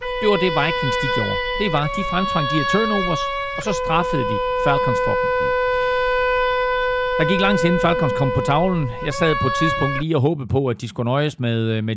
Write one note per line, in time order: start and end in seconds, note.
0.01 1.82 B4
1.82 3.64 C#5
3.65 9.10 B4
9.10 10.00 C#5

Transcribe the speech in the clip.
Det var det Vikings, de gjorde. Det var, de fremtvang de her turnovers, og så straffede de Falcons for dem. Hmm. Der gik lang tid inden Falcons kom på tavlen. Jeg sad på et tidspunkt lige og håbede på, at de skulle nøjes med, med,